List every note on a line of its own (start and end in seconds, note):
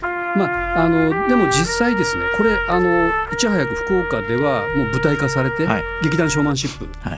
0.02 1.10 F4
1.10 1.65 G4
1.65 2.72 A#4
2.72 3.26 A4
3.28 6.56 A#4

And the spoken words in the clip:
まあ、あのでも実際ですねこれあのいち早く福岡ではもう舞台化されて、はい、劇団ショーマンシップ